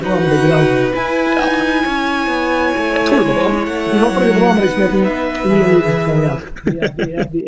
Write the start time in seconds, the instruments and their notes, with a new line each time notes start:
0.00 cello D#4, viola F#4, violin B4 F#5
0.92 viola E4, cello E4, violin G#5
1.38 cello D#4
1.84 cello C#4, violin C#5
2.27 cello B3
2.77 cello A3
3.22 cello G#3
3.65 cello A3, violin F#5
4.10 cello F#3
4.57 cello B3, viola D#4, violin B4
5.04 violin E5
5.48 cello E3, viola G#4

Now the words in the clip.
bra med deg i dag? Ja, jeg tror det går bra. Vi håper det går bra med deg, Smitten. Gi en liv du trenger hjelp. Vi er, vi